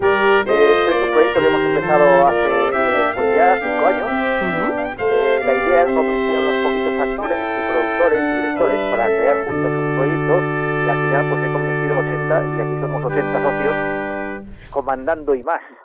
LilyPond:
<<
  \new Staff \with { instrumentName = "trumpet" } { \time 4/4 \tempo 4 = 133 d''4 dis''4 d''4 c''4~ | c''4 d''4 e''4 f''4~ | f''4 e''4. f''16 g''16 f''4~ | f''4 e''2. |
g''2 fis''4 e''4~ | e''4 d''2.~ | d''1~ | d''4 b'2. | }
  \new Staff \with { instrumentName = "oboe" } { \time 4/4 ais'4 c''4. ais'4. | a'4 ais'8 a'8 g'4 a'4 | g'2. c''4 | d''4 c''2. |
a'2. b'4 | a'1~ | a'1~ | a'4 g'2. | }
  \new Staff \with { instrumentName = "horn" } { \time 4/4 g'4 f'2 g'4 | f'2 e'8 d'8 c'4 | d'4 c'4 d'4 a'4 | g'1 |
e'2 d'2 | cis'4 fis'2.~ | fis'1~ | fis'4 d'2. | }
  \new Staff \with { instrumentName = "tuba" } { \time 4/4 g4 a4 ais4 dis4 | f4 ais4 c'8 ais8 a4 | b4 c'4 b4 a4 | b4 c'2. |
cis'2 d'4 g4 | a4 d2.~ | d1~ | d4 g2. | }
>>